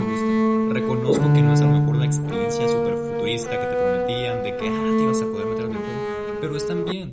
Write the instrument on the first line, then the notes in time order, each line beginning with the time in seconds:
double bass
0.00 A3
1.16 D3
2.30 A#3
3.45 B3
4.60 A3
5.73 G#3